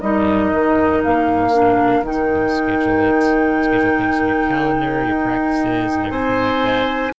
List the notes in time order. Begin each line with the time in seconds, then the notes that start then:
0.00 G3 D#4 A#4 D#5
0.52 D#3
1.03 A#3 F5
1.52 D4
2.01 D#3 D#4 G5
5.07 D#4
6.10 C4 C5 G#5